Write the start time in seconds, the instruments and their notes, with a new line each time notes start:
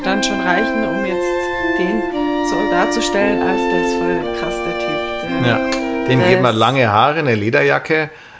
0.00 tuba C4, horn E4, violin C5, oboe G5
1.05 horn F4, tuba F4, oboe A5
1.59 tuba E4
2.11 tuba D4, violin D5, oboe A#5
3.18 tuba C4, violin A4, oboe A5
4.20 tuba A#3, violin D5, oboe G5
5.27 tuba C4, horn E4, violin C5
5.80 violin A#4